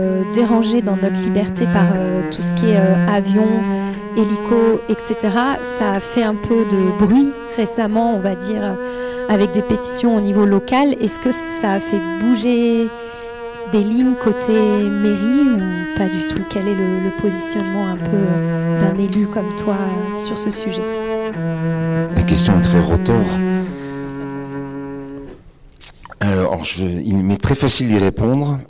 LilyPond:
\new Staff \with { instrumentName = "cello" } { \time 4/4 \tempo 4 = 76 gis4 fis4 f8 dis8 f4 | g4 gis4 ais4 b8 ais8 | gis4 ais4 b2~ | b2 e'4.~ e'16 ais16~ |
ais4.~ ais16 b4 cis'4 dis'16~ | dis'8. e'2 e4~ e16 | gis2 a4 e4 | f4 fis4 cis2 | }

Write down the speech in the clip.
dérangé dans notre liberté par tout ce qui est avion, hélico, etc. Ça a fait un peu de bruit récemment, on va dire, avec des pétitions au niveau local. Est-ce que ça a fait bouger des lignes côté mairie ou pas du tout? Quel est le, positionnement un peu d'un élu comme toi euh, sur ce sujet? La question est très rotor. Alors, il m'est très facile d'y répondre.